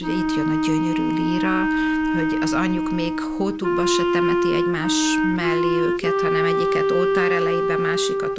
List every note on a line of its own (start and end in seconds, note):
0.00 3.60 D#4
3.61 4.77 F4
4.77 5.37 D#4
5.39 5.99 F4
6.01 8.38 G4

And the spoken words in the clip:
ugye itt jön a gyönyörű líra, hogy az anyjuk még hótukba se temeti egymás mellé őket, hanem egyiket oltár elejébe, másikat